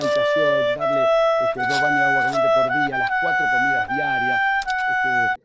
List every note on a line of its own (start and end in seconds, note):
0.00 0.77 D5
0.78 1.55 E5
1.56 2.33 F#5
2.33 2.69 E5
2.69 2.88 F#5
2.91 3.09 G5
3.09 3.86 F#5
3.87 4.64 G5
4.64 5.36 F#5